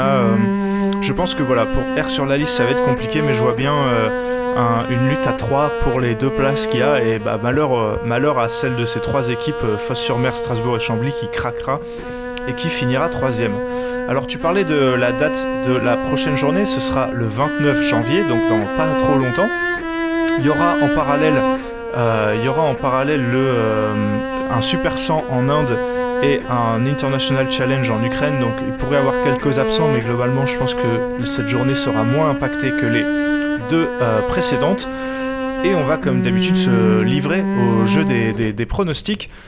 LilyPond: \new Staff \with { instrumentName = "cello" } { \time 4/4 \tempo 4 = 50 g4 c'4 b8 a8 b4 | c'8 ais8 a4 ais2~ | ais2 b2 | c'2~ c'8 d'8 e'8 c'8 |
f'8 e'8 d'8 c'8 ais4 c'4~ | c'4 b4 c'2 | b8 a8 b4 cis'4 d'4 | b4 c'4 fis4 g4 | }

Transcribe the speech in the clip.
euh, je pense que voilà, pour R sur la liste, ça va être compliqué, mais je vois bien un- une lutte à trois pour les deux places qu'il y a, et bah malheur, malheur à celle de ces trois équipes, Fosse sur Mer, Strasbourg et Chambly, qui craquera et qui finira troisième. Alors tu parlais de la date de la prochaine journée, ce sera le 29 janvier, donc dans pas trop longtemps. Il y aura en parallèle Euh, euh, un Super 100 en Inde et un International Challenge en Ukraine. Donc il pourrait y avoir quelques absents, mais globalement, je pense que cette journée sera moins impactée que les deux euh, précédentes. Et on va, comme d'habitude, se livrer au jeu des, des- des pronostics.